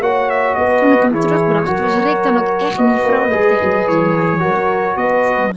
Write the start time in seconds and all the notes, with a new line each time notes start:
0.00 A#3 F#4 C#5 F#5
0.29 E5
0.54 B3 B4 D#5
1.10 E3 E4 G#4 C#5
1.65 F#3 F#4 A#4
2.77 B3 B4 D#5
3.03 A#3
3.30 G#3 G#4
3.61 F#3
3.87 E3 C#5
4.39 F#3 F#4 A#4
4.96 B3 B4 D#5